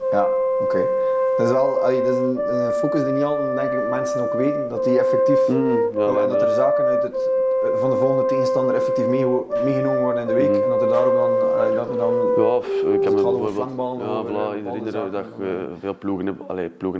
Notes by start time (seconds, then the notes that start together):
0.00 C5
2.35 D5
4.74 C5
5.51 A#4
5.94 C5
6.30 D5
7.12 C5
9.48 D5
10.26 C5
11.85 B4
12.64 G4